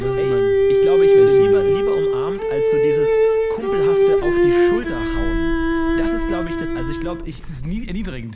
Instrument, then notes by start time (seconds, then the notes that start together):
viola
0.00 G4
2.38 A4
3.61 G4
4.21 F4
4.83 E4